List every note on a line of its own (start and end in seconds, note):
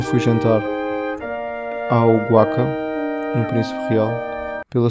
0.00 1.18 D#4
0.00 0.61 G4
0.00 0.60 A#4
0.00 1.15 G5
0.60 1.19 G#4
0.60 1.18 C5
1.19 2.37 A#3
1.19 3.50 A#4
1.19 2.33 D5
1.19 2.35 F5
2.33 2.93 D#4
2.33 4.05 D#5
2.33 4.63 G5
2.93 3.48 D4
3.48 4.05 C4
3.48 4.63 D#4
4.05 4.62 A#3
4.05 4.63 D5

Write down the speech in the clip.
fui jantar ao Guaca, no Príncipe Real, pela